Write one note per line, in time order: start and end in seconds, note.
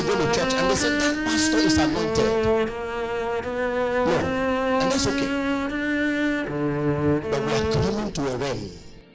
0.00 0.38 A#3
0.39 0.77 C4
0.78 1.14 D4
1.14 1.90 D#4
1.94 2.67 A3
2.67 3.43 A#3
3.43 4.19 B3
4.21 4.94 C4
4.94 5.70 C#4
5.70 6.46 D4
6.47 7.22 D3
7.22 7.98 A3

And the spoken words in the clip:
to go to church and they said that pastor is anointed. No, and that's okay. But we are coming to a realm